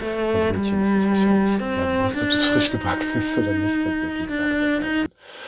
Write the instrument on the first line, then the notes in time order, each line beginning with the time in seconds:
cello
0.00 A3
0.54 G3
1.59 C4
2.14 D4
2.67 D#4
4.29 D4
4.82 D#4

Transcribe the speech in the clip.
Beim Brötchen ist das wahrscheinlich eher Wurst, ob das frisch gebacken ist oder nicht tatsächlich, gerade beim Weißen.